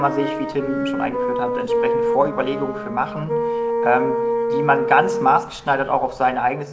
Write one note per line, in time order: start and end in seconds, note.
0.00 0.55 D#4
0.57 1.11 C#4
1.11 1.65 B3
1.67 2.19 A#3
2.19 3.27 G#3
3.27 5.45 A#3